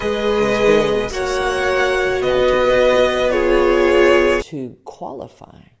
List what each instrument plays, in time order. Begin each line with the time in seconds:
0.00 cello G#3, viola G#4, violin B4 D#5
1.10 cello A#3, viola F#4, violin C#5 F#5
2.20 cello B3, violin B4 D#5
3.30 viola F4, violin G#4 C#5